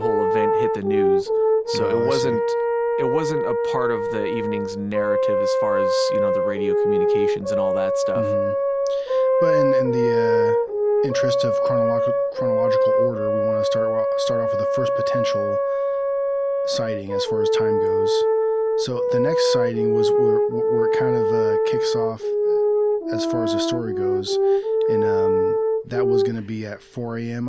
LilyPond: \new Staff \with { instrumentName = "horn" } { \time 4/4 \tempo 4 = 73 a'4 g'8 a'8 ais'2~ | ais'2 c''2 | gis'4 cis''2 c''4 | ais'4 gis'8 cis''4. c''4 |
cis''1~ | cis''8. b'16 a'2 b'4 | gis'4 a'2 gis'4 | e'4 fis'8 g'8 a'4. g'8 | }